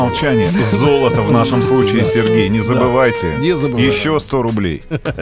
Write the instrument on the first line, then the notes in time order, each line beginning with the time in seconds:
violin
0.00 A#4
0.26 A4
0.52 A#4
1.51 G4
2.00 A4
2.50 A#4
3.77 G#4